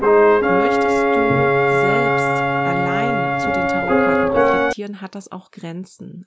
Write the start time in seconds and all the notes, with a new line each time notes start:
0.00 G#3 D#4 G#4 C5
0.41 C#4 F5
1.29 C#3
3.44 C#4
3.87 C4 G#4 C#5
4.32 A#3 C#4 F#5